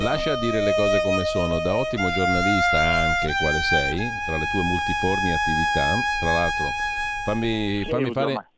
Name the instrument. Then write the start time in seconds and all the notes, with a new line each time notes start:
violin
0.00 D#5
1.97 F5
3.27 G5
3.97 G#5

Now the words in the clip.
Lascia dire le cose come sono. Da ottimo giornalista anche quale sei, tra le tue multiformi attività, tra l'altro fammi, fammi fare...